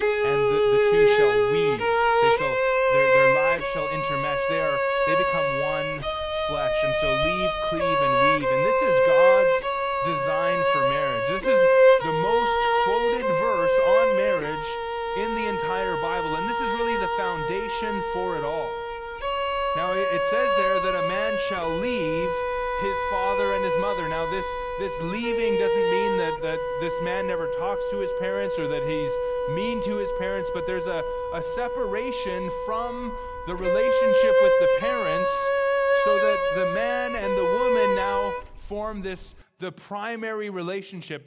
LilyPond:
\new Staff \with { instrumentName = "violin" } { \time 4/4 \tempo 4 = 50 gis'4. ais'8 c''4 cis''4~ | cis''4 dis''4. cis''8 c''4 | cis''4. c''8 ais'4 c''4 | ais'1 |
cis''2 b'2~ | b'4 ais'4 b'2~ | b'1 | c''4 cis''2 b'4 | }